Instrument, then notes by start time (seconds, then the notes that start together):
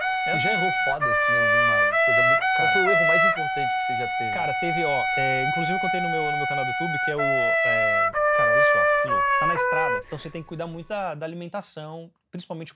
trumpet
0.00 F#5
1.00 D5
1.91 E5
2.40 F#5
2.86 E5
3.36 F#5
7.17 E5
8.13 D5
9.08 C#5
9.56 B4